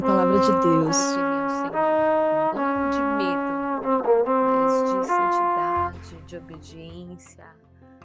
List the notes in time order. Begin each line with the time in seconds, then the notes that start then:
0.00 C4
0.87 C#4
1.72 D#4
2.55 C#4
3.82 C4
4.04 A#3
4.24 C4
5.08 F4